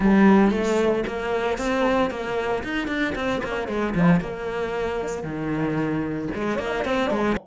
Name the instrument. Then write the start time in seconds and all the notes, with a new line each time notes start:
cello
0.00 G3
0.51 A3
1.06 A#3
1.57 C4
2.10 A#3
2.63 D#4
2.87 D4
3.15 C4
3.43 A#3
3.67 G#3
3.94 F3
4.20 A#3
5.23 D#3
6.34 G#3
6.58 A#3
6.84 C4
7.10 G#3